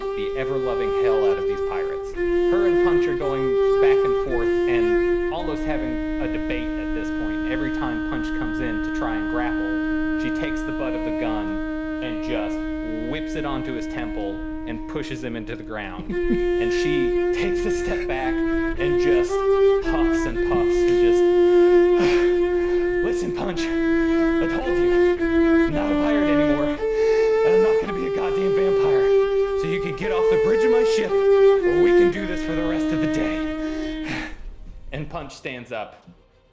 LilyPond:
\new Staff \with { instrumentName = "viola" } { \time 4/4 \tempo 4 = 56 g'2 f'4 g'4 | f'4 dis'2.~ | dis'1~ | dis'2. f'4~ |
f'4 e'8 f'8 g'8 e'8 f'4~ | f'2 e'4 f'8 e'8 | d'4 a'4 g'2 | a'4 g'8 f'8 dis'2 | }